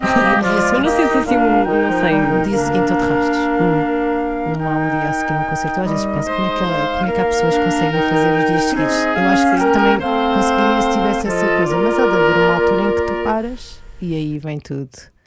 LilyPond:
<<
  \new Staff \with { instrumentName = "flute" } { \time 4/4 \tempo 4 = 144 dis''4 d''4 dis''4 f''4 | g''2 f''2~ | f''2. g''4~ | g''2 dis''2 |
f''2. g''4~ | g''4 dis''4 f''4 g''4 | f''2. dis''4 | d''1 | }
  \new Staff \with { instrumentName = "oboe" } { \time 4/4 g'4 f'4 g'4 ais'4~ | ais'1~ | ais'1~ | ais'2. c''4~ |
c''4 ais'2.~ | ais'4 gis'2 ais'4 | c''2. a'4 | ais'1 | }
  \new Staff \with { instrumentName = "clarinet" } { \time 4/4 c'8 ais8 gis4 ais8 dis'8 d'4 | dis'2 d'2~ | d'2. dis'4~ | dis'1~ |
dis'2 d'4 dis'4~ | dis'2 cis'2 | c'2. f'4~ | f'1 | }
  \new Staff \with { instrumentName = "bassoon" } { \time 4/4 c4 f4 dis4 ais,4 | dis8 f8 g8 dis8 ais2~ | ais2. dis'4~ | dis'2 g4 gis4~ |
gis4 ais2 dis4~ | dis4 c'4 cis'4 ais4 | a2. f4 | ais1 | }
>>